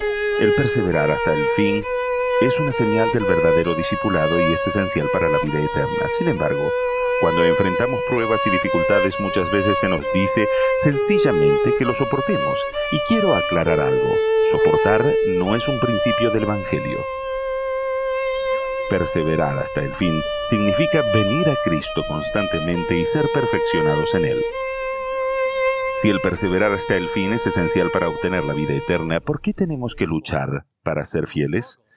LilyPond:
\new Staff \with { instrumentName = "violin" } { \time 4/4 \tempo 4 = 66 gis'4 ais'4 b'4 ais'8 b'8 | cis''4. b'8 ais'4 b'4~ | b'4 cis''8 c''8 cis''4 c''4 | gis'4 cis''4 d''4 a'4~ |
a'4 d''4 c''2~ | c''2 d''2 | dis''4 ais'2 c''4~ | c''4 ais'2. | }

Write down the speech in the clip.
El perseverar hasta el fin es una señal del verdadero discipulado y es esencial para la vida eterna. Sin embargo, cuando enfrentamos pruebas y dificultades muchas veces se nos dice sencillamente que lo soportemos. Y quiero aclarar algo. Soportar no es un principio del Evangelio. Perseverar hasta el fin significa venir a Cristo constantemente y ser perfeccionados en Él. Si el perseverar hasta el fin es esencial para obtener la vida eterna, ¿por qué tenemos que luchar para ser fieles?